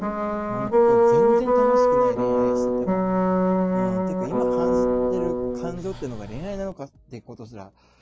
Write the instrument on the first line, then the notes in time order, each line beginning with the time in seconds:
bassoon
0.00 G#3
0.70 A#3
1.45 B3
2.14 B2
2.85 F#3
4.29 B2